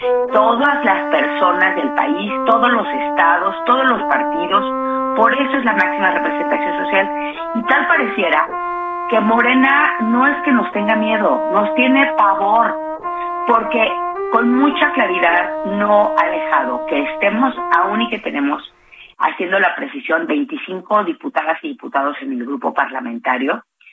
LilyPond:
\new Staff \with { instrumentName = "trombone" } { \time 4/4 \tempo 4 = 106 b8 c'8 d'2. | c'4 d'4 e'4 d'4 | c'2 d'2~ | d'4 e'8 f'8 g'8 e'8 f'4~ |
f'2. dis'4~ | dis'2. f'4 | dis'8 f'8 g'4 f'4 dis'4~ | dis'2. f'4 | }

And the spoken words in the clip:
todas las personas del país, todos los estados, todos los partidos, por eso es la máxima representación social. Y tal pareciera que Morena no es que nos tenga miedo, nos tiene pavor, porque con mucha claridad no ha dejado que estemos, aún y que tenemos, haciendo la precisión, 25 diputadas y diputados en el grupo parlamentario.